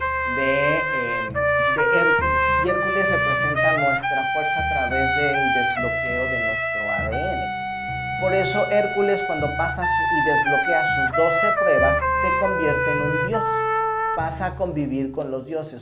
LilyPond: \new Staff \with { instrumentName = "trumpet" } { \time 4/4 \tempo 4 = 135 c''2. d''4 | ais'4 c''4 d''2 | dis''8 f''8 g''2 fis''4 | g''4 e''2. |
fis''1~ | fis''2 a''4. g''8 | fis''4 e''4 d''4 c''4 | b'2 a'2 | }